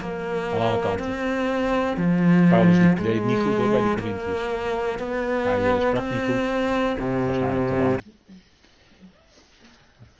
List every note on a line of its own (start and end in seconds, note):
0.00 0.98 A#3
0.98 1.96 C4
1.96 2.96 F3
2.98 3.98 G#3
3.99 4.99 A#3
4.99 5.96 B3
5.96 6.96 C4
6.99 7.99 C3